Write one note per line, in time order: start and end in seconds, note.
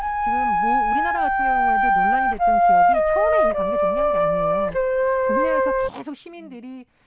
0.00 1.17 G#5
1.17 2.34 G5
2.39 2.94 F5
2.94 3.52 D#5
3.53 4.71 D5
4.73 5.89 C5